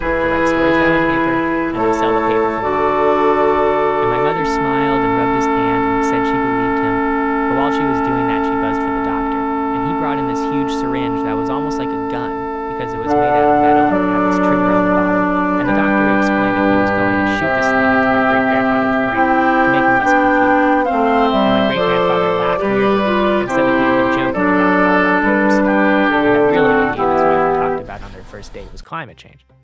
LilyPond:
<<
  \new Staff \with { instrumentName = "flute" } { \time 4/4 \tempo 4 = 69 b'2 cis''4 d''4~ | d''4 e''2.~ | e''1~ | e''2. fis''4 |
d''2 b'2 | e''2 g''2 | f''8 e''8 d''2 c''4 | d''4 b'4 a'4 g'4 | }
  \new Staff \with { instrumentName = "oboe" } { \time 4/4 gis'2 a'2~ | a'1~ | a'1~ | a'1~ |
a'2 g'2~ | g'1 | c''2 b'4 g'4 | a'4. g'4 fis'8 e'4 | }
  \new Staff \with { instrumentName = "clarinet" } { \time 4/4 e'2. fis'4~ | fis'4 cis'2.~ | cis'1~ | cis'2. d'4~ |
d'1 | c'2 e'4 d'4 | c'4 a'4 g'8 f'8 e'4 | d'2~ d'8 c'8 b4 | }
  \new Staff \with { instrumentName = "bassoon" } { \time 4/4 e2 a4 d4~ | d4 a2.~ | a1~ | a2. d4 |
fis2 g4 g,4 | c2 c'4 b4 | a8 g8 f4 g4 c4 | fis4 g4 d4 e4 | }
>>